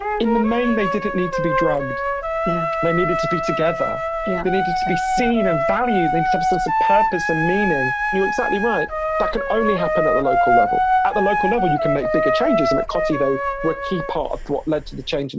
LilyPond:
\new Staff \with { instrumentName = "flute" } { \time 4/4 \tempo 4 = 135 gis'8 ais'8 cis''2 c''4 | cis''4 e''2.~ | e''2 fis''2 | e''4 fis''2 a''4 |
gis''1 | dis''4 cis''4 dis''4 f''4 | fis''4 gis''4 fis''8 e''8 dis''4 | e''4 dis''8 cis''2~ cis''8 | }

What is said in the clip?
In the main, they didn't need to be drugged. Yeah. They needed to be together. Yeah. They needed to be seen and valued. They needed to have a sense of purpose and meaning. You're exactly right. That can only happen at the local level. At the local level, you can make bigger changes. And at Kotti, they were a key part of what led to the change in